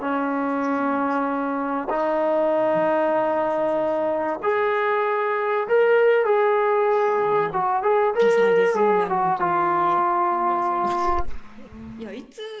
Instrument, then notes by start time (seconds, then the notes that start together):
trombone
0.00 C#4
1.89 D#4
4.42 G#4
5.67 A#4
6.25 G#4
7.53 F#4
7.82 G#4
8.14 A#4
8.75 G#4
9.09 F#4
9.39 F4